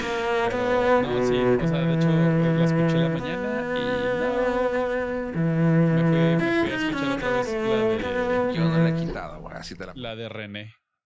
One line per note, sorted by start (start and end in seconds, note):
0.00 0.51 A#3
0.51 1.04 B3
1.05 1.58 B2
1.60 3.19 E3
3.19 5.33 B3
5.34 6.39 E3
6.39 6.66 E4
6.69 6.93 D#4
6.93 7.19 C#4
7.21 7.45 B3
7.45 7.99 A3
8.02 8.54 B3
8.54 9.08 E3